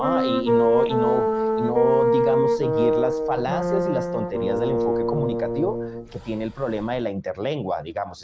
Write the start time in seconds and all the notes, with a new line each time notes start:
0.00 C4
0.45 A#3
0.88 A3
1.73 A#3
2.58 D#3
3.47 F3
4.32 A#2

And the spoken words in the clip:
y, no, y, no, y no, digamos, seguir las falacias y las tonterías del enfoque comunicativo que tiene el problema de la interlengua, digamos.